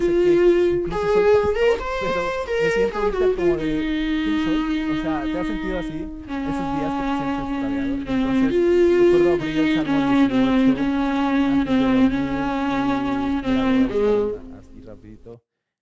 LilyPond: \new Staff \with { instrumentName = "viola" } { \time 4/4 \tempo 4 = 134 f'2 gis'4. ais'8 | c''4. ais'4 gis'8 fis'8 f'8 | dis'1~ | dis'2 cis'2~ |
cis'2 c'4 f'4~ | f'4 dis'4 cis'4 c'4 | cis'2 c'4 cis'4~ | cis'2 c'4 gis4 | }